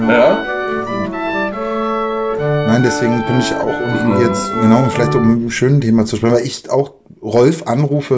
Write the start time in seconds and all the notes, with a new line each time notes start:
0.00 D4 A4 F#5
0.22 C#4 E4
0.42 B3 F#4 D5
0.67 A3
0.85 G3 E4 B5
1.05 F#3 E5
1.12 A5
1.30 G3 D5
1.51 A3 A4 C#5 E5
2.37 D3 D5 F#5
2.79 D4 A4
3.10 G5
3.21 C#4 E4
3.65 D4 F#5
4.07 G3 B4 E5
4.31 C#4
4.37 B3
4.51 A3 C#4 A4
4.92 D3 F#4 D5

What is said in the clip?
Ja. Ja. Nein, deswegen bin ich auch irgendwie Mhm. jetzt, genau, um vielleicht um ein schönes Thema zu sprechen, weil ich auch Rolf anrufe,